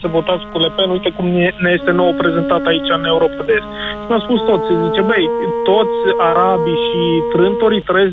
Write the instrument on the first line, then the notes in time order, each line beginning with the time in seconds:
bassoon
0.02 G#3
1.75 C#4
3.48 G#3
4.34 A3
5.20 A#3